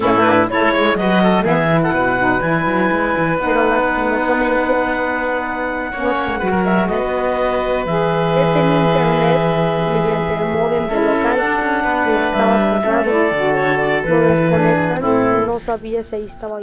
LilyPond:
<<
  \new Staff \with { instrumentName = "clarinet" } { \time 4/4 \tempo 4 = 124 a'8 b'8 cis''4 dis''4 e''8. fis''16~ | fis''4 gis''2 fis''4~ | fis''1~ | fis''4.~ fis''16 e''8 dis''4.~ dis''16~ |
dis''16 e''2.~ e''8.~ | e''2.~ e''8 fis''8~ | fis''4. e''4. d''4 | cis''8 d''8 b'2 a'4 | }
  \new Staff \with { instrumentName = "oboe" } { \time 4/4 e'4 a'8 cis''8 b'8 a'8 gis'8. a'16 | b'1~ | b'1~ | b'16 cis''4 b'16 ais'8. b'4.~ b'16~ |
b'1~ | b'2~ b'8 a'4.~ | a'8 b'2 a'4.~ | a'2 gis'4 e'4 | }
  \new Staff \with { instrumentName = "saxophone" } { \time 4/4 cis'8 d'8 e'4 fis'4 b8 e'8~ | e'8 dis'8 e'2 dis'4~ | dis'1~ | dis'16 cis'4 fis'2~ fis'8.~ |
fis'16 gis'2.~ gis'8.~ | gis'2~ gis'8 e'4 d'8~ | d'2~ d'8 cis'8 e'8 fis'8~ | fis'4 e'4 d'4 c'4 | }
  \new Staff \with { instrumentName = "cello" } { \time 4/4 a,4 a8 gis8 fis4 e4 | b,4 e8 fis8 gis8 e8 b4~ | b1~ | b16 ais4 fis4 b4.~ b16~ |
b16 e2.~ e8.~ | e2~ e8 cis'4 d'8 | cis'8 b8 a8 g4 a4 d8~ | d4 e2 a,4 | }
>>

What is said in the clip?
llamar por medio del Internet. Pero lastimosamente no tenía Internet. Él tenía Internet mediante el modem del local, pero estaba cerrado. Lo desconectan y no sabía si ahí estaba